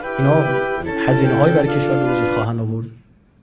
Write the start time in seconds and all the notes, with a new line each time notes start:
0.00 E4 G4 B4 G5
0.81 C#4 E4 A4 A5
1.23 G5
1.65 D4 F4 F5
2.04 B4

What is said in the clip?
اینا هزینه هایی برای کشور به وجود خواهند آورد.